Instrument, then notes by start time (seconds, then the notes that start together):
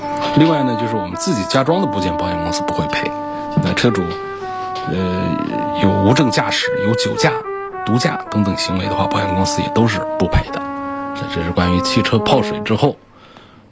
trombone
0.00 D4
1.12 E4
1.65 D4
3.87 G4
4.40 F#4
4.96 E4
5.49 D4
6.62 B4
7.14 A4
7.43 G4
7.71 F#4
8.25 E4
8.81 D4
9.90 D#4
10.47 C#4
11.57 C4
12.13 G#3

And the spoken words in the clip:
另外呢，就是我们自己加装的部件，保险公司不会赔。那车主。呃，有无证驾驶、有酒驾、毒驾等等行为的话，保险公司也都是不赔的。这这是关于汽车泡水之后，